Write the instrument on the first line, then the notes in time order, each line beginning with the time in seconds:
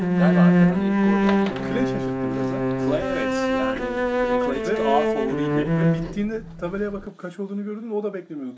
cello
0.00 F3
0.73 G3
1.50 C3
3.00 C4
3.78 B3
4.53 A3
5.30 D3
5.65 E3